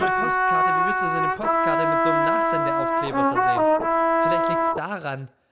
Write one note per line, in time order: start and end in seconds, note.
0.00 1.39 F#4
1.44 3.10 E4
3.11 3.35 C#4
3.35 3.56 F#4
3.56 3.80 D#4
3.80 4.76 E4